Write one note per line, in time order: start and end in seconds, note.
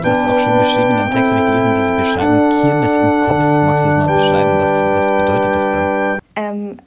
0.00 1.11 B3
0.00 1.09 D4
0.00 1.07 B4
0.00 2.18 G5
1.11 2.18 C4
1.11 2.16 E4
1.11 4.05 A4
2.16 6.18 D4
2.16 3.25 D4
2.16 4.07 F#5
3.26 4.07 D3
4.05 6.19 G3
4.05 6.19 B4
4.05 6.19 G5